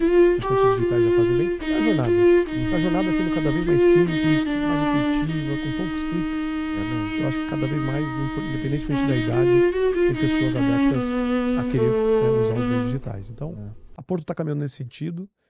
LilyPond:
\new Staff \with { instrumentName = "viola" } { \time 4/4 \tempo 4 = 148 f'4 g'4 f'2 | dis'4 f'4 dis'2~ | dis'4 f'4 dis'4 d'4~ | d'4 dis'2.~ |
dis'1~ | dis'2 cis'8 dis'8 f'4 | fis'8 f'8 dis'4 cis'4 b4~ | b4 a2 b4 | }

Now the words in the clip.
especialmente os digitais já fazem bem, é a jornada. Uhum. A jornada sendo cada vez mais simples, mais intuitiva, com poucos cliques. É mesmo. Eu acho que cada vez mais, independentemente da idade, tem pessoas adeptas a querer né, usar os meios digitais. Então, é. a Porto está caminhando nesse sentido,